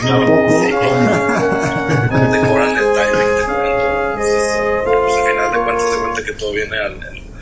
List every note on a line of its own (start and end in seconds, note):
0.00 0.70 D#4
0.00 1.37 G#4
0.00 0.69 D#5
0.06 0.69 C4
0.69 1.38 C#4
0.69 2.08 C#4
0.69 1.39 F5
1.37 2.08 A#3
1.37 2.06 A#4
1.37 2.10 F#5
2.09 2.78 C4
2.09 2.76 D#4
2.09 2.77 G#4
2.09 3.48 G#5
2.76 3.46 G#3
2.76 4.83 G#4
2.76 3.45 C5
3.45 4.13 C#4
3.45 4.14 C#5
3.45 4.17 F5
4.13 4.82 G#3
4.13 5.52 C5
4.13 4.85 D#5
4.84 5.51 A3
4.84 6.22 F4
4.84 5.52 F5
5.51 6.20 A#3
5.51 6.21 A#4
5.51 6.21 C#5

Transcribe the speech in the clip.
¿Tampoco? te cobran el timing, te cobran todo. Entonces, ah, pues al final de cuentas, se cuenta que todo viene al el,